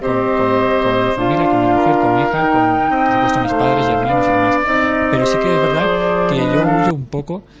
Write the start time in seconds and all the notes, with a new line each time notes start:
0.00 C4 G4 C5 D#5
1.15 D4 F4 F5
1.75 A#4
2.30 D#4 G5
2.89 C4 D#5
3.43 C5 F5
3.49 A3
4.06 B3 D4 D5
4.64 C4 D#4 D#5
5.19 G4 C5
5.78 F3 G#4 D5
6.36 D4 B4 D#5
6.63 A4 F5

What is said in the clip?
con, con, con, mi familia, con mi mujer, con mi hija, con por supuesto mis padres y hermanos y demás. Pero sí que es verdad que yo huyo un poco